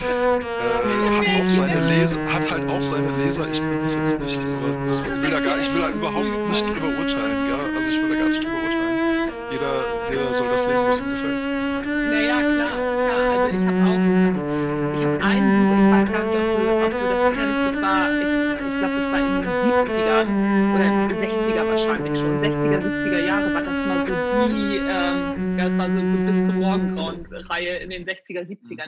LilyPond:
\new Staff \with { instrumentName = "cello" } { \time 4/4 \tempo 4 = 71 b8 ais8 gis8 fis8 e8 dis8 cis4 | dis4 cis4 cis'4 gis4 | cis'4 dis'4 e'4 ais4 | b4 cis'4 d'4 b4 |
fis4 d4 g4 a4 | b8 cis'8 d'4 cis'4 b8 a8 | g4 a4 d4 d'4 | cis'8 b8 cis'4 fis2 | }